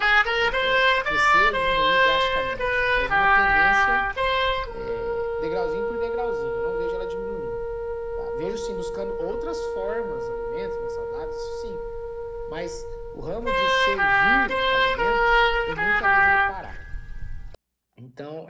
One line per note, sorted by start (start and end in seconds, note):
0.00 0.24 G#4
0.25 0.51 A#4
0.52 1.04 C5
1.05 1.53 D5
1.53 2.56 C5
2.59 3.09 B4
3.09 4.13 G4
4.16 4.66 C5
4.66 13.45 A#4
13.45 13.97 C5
13.97 14.49 G4
14.49 14.97 C5
14.97 15.75 A#4
15.76 16.02 G#4
16.02 16.54 G4